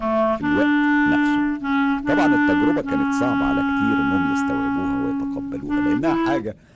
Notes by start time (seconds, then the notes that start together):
0.00 A3
0.40 D4
1.60 C#4
2.03 D4
2.82 C#4
5.66 D4
6.00 E4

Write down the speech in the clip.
في الوقت نفسه. طبعا التجربة كانت صعبة على كتير إنهم يستوعبوها ويتقبلوها لأنها حاجة